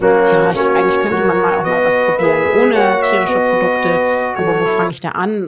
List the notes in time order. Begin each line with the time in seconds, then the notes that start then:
0.00 F#3 A#3 C#4 F#4
0.53 A#3 C#4 F#4 C#5
1.09 F#3 F#4 A#4
1.63 B3 B4 D#5
2.17 A#3 G#4 E5
2.45 G#3
2.72 A#3 F#4 C#5 F#5
3.01 E5
3.26 B3 B4 D#5
4.34 F#3 A4 C#5
4.64 E4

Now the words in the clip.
ja, ich, eigentlich könnte man mal auch mal was probieren ohne tierische Produkte, aber wo fange ich da an?